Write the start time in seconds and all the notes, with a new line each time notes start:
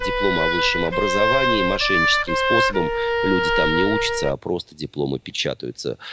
0.00 B4
0.91 C5
1.79 D5
2.27 C5
2.73 A#4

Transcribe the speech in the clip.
дипломы о высшем образовании мошенническим способом. Люди там не учатся, а просто дипломы печатаются.